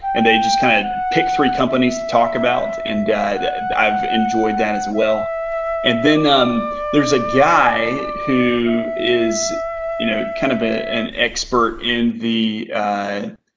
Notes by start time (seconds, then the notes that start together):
0.00 G5
0.80 F#5
1.66 E5
3.29 F#5
4.92 E5
6.14 D5
8.64 E5